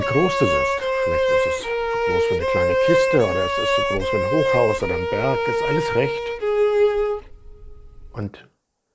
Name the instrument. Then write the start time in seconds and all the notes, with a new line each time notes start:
violin
0.00 C#5
0.80 C5
1.63 A#4
2.40 C5
3.19 C#5
4.00 C5
4.81 A#4
6.39 G#4